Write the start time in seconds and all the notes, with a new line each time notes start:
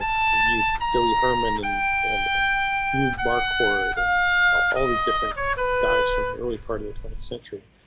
0.00 A5
0.80 A#5
1.62 G5
3.17 F#5
3.96 F5
4.74 D#5
5.36 C#5
5.57 B4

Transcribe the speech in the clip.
know, reviewed Billy Herman and, and, and Rube Marquard and all these different guys from the early part of the 20th century